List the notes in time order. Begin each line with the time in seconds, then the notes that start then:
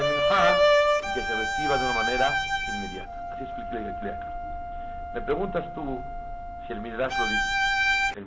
0.00 D5
1.02 G5
3.05 F5
7.10 G5